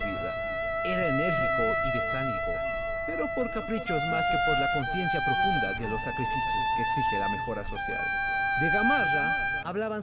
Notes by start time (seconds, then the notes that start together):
0.00 E5
3.85 F5
4.82 G5
5.82 A5
7.75 G5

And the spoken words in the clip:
vida. Era enérgico y besánico, pero por caprichos más que por la conciencia profunda de los sacrificios que exige la mejora social. De Gamarra hablaban